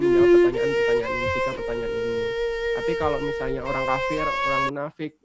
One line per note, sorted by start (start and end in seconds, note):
0.00 0.53 F4
0.54 1.03 A#4
1.03 1.56 C5
1.57 3.65 A#4
3.66 4.17 C5
4.17 4.69 C#5